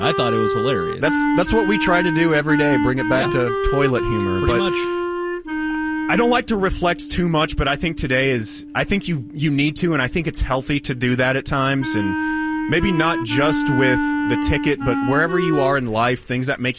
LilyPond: \new Staff \with { instrumentName = "clarinet" } { \time 4/4 \tempo 4 = 122 g'2 d'4 dis'4~ | dis'4 d'4 dis'8 f'8 g'4 | f'2. dis'4~ | dis'4 d'2.~ |
d'1~ | d'1 | dis'2 e'4 d'4~ | d'2 cis'4 fis'4 | }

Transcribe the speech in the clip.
I thought it was hilarious. That's, that's what we try to do every day. Bring it back Yeah. to toilet humor. pretty but much. I don't like to reflect too much, but I think today is, I think you, you need to, and I think it's healthy to do that at times, and maybe not just with the ticket, but wherever you are in life, things that make